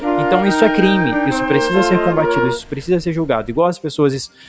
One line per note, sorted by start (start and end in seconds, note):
0.00 0.43 D4
0.00 0.42 F4
0.00 1.28 A#4
0.00 0.43 F5
0.42 1.70 D#4
0.42 1.09 D#4
0.42 1.70 G5
1.09 1.29 D4
1.29 1.50 C4
1.29 2.16 C5
1.50 1.71 A#3
1.71 2.14 A3
1.71 2.56 F4
1.71 1.92 F5
1.92 2.13 D#5
2.13 2.57 A#3
2.13 2.59 A#4
2.13 2.55 C#5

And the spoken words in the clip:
Então isso é crime, isso precisa ser combatido, isso precisa ser julgado. Igual as pessoas,